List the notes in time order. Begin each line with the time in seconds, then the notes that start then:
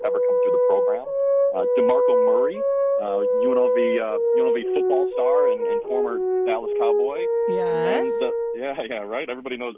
0.00 B4
1.03 C#5
1.53 B4
2.53 C#5
3.04 B4
4.09 A#4
4.60 F#4
5.11 B4
5.57 A#4
5.84 G#4
6.08 F#4
6.61 G#4
7.11 A#4